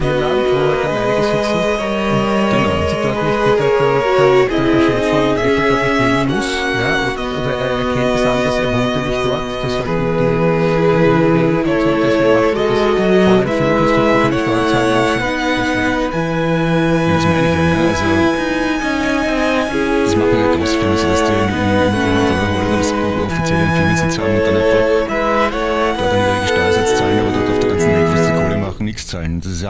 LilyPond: <<
  \new Staff \with { instrumentName = "violin" } { \time 4/4 \tempo 4 = 67 dis''1 | cis''4 dis''4 e''4 fis''4 | dis''2. b'4~ | b'4 cis''4 dis''4 e''4 |
fis''2 gis''2~ | gis''2. fis''4~ | fis''2 gis''4 cis''4 | e''8 fis''2~ fis''8 e''4 | }
  \new Staff \with { instrumentName = "violin" } { \time 4/4 b'2 cis''4. b'8 | ais'4 gis'2 fis'4~ | fis'2. gis'4~ | gis'4 a'2 b'4 |
cis''4 b'2.~ | b'4 dis''4 gis'4 cis''4 | b'2. a'4 | b'8 cis''8 b'8 a'4 gis'4. | }
  \new Staff \with { instrumentName = "viola" } { \time 4/4 fis'4 gis'4 ais'4. gis'8~ | gis'8 fis'8 e'8 dis'8 cis'2 | b1 | e'2 fis'4 e'4~ |
e'4 dis'4 e'2~ | e'4 dis'4 e'2 | dis'8 cis'8 dis'4 e'2~ | e'2 dis'4 b4 | }
  \new Staff \with { instrumentName = "cello" } { \time 4/4 b8 ais8 gis4 g4 gis4 | ais4 c'4 cis'4 ais4 | b2 b,4 e4~ | e4 a4 gis8 fis8 gis4 |
a4 b4 e2 | e'8 dis'8 cis'8 c'8 cis'8 b8 a4 | b8 a8 gis4 e4 a4 | gis8 a8 b4 b,4 e4 | }
>>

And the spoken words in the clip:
Irland, wo halt dann einige sitzen und da- Genau. damit sie dort nicht, da- damit dann der, der Chef von Apple dort nicht wählen muss, ja, oder, oder er erkennt es an, dass er wohnt ja nicht dort, das sollten die, die Iren wählen und so und deswegen macht er das, baut er ein Firmenkonstrukt, wo er keine Steuern zahlen muss und deswegen. Ja, das meine ich ja, ja. Also äh, das machen ja große Firmen so, dass die in, in, in Irland oder Holland was offiziell einen Firmensitz haben und dann einfach dort einen niedrigen Steuersatz zahlen, aber dort auf der ganzen Welt, wo sie Kohle machen, nichts zahlen. Das ist ja